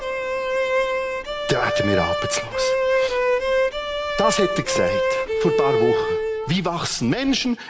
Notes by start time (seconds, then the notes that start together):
0.00 C5
1.24 D5
2.51 C5
3.08 B4
3.39 C5
3.71 D5
4.64 C5
5.27 A4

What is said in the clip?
dann werden wir arbeitslos. Das hat er gesagt, vor ein paar Wochen. Wie wachsen Menschen?